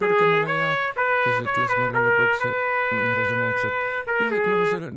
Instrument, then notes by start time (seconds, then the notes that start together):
trumpet
0.01 G#4
0.46 C#5
0.96 B4
1.44 C#5
1.68 B4
1.94 A#4
2.39 B4
4.06 A#4
4.30 G#4